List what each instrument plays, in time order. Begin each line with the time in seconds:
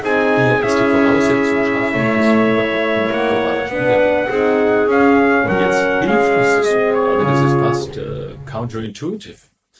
0.00 double bass C4, horn D#4, clarinet G#4, trumpet G#5
0.59 double bass C#4, horn E4, trumpet E5
1.93 double bass A3, clarinet C#5
3.11 double bass A#3, trumpet F#5
3.69 double bass B3, horn D4, clarinet B4
4.29 double bass C4, horn D#4, clarinet G#4
4.86 double bass C#4, horn C#4, trumpet F5
5.44 double bass F#3, clarinet A#4, trumpet F#5
6.07 double bass G#3, clarinet G#4, trumpet F5
6.63 horn C4, trumpet D#5
6.94 trumpet C#5
7.22 double bass C#3, horn F4